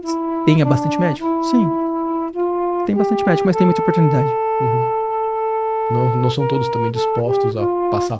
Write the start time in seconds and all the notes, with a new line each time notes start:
0.00 E4
0.59 D4
1.16 E4
2.31 F4
2.90 G4
3.50 A4
6.36 A#4
6.92 A4
7.23 G4
7.54 F4